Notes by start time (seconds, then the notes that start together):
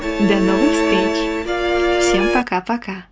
0.00 A3 E4 C#5 A5
1.45 A#3 F4 D5 F5
2.19 G#5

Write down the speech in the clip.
До новых встреч. Всем пока-пока.